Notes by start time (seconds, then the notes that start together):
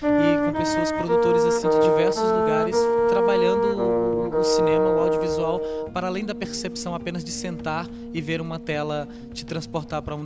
0.01 D4
0.53 D#4
1.07 A#3
1.62 D#3
2.14 A3
2.71 A#3
3.75 A#2
4.30 D#3
5.89 A#3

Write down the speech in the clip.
e com pessoas produtores assim de diversos lugares trabalhando o, o cinema, o audiovisual para além da percepção apenas de sentar e ver uma tela te transportar para um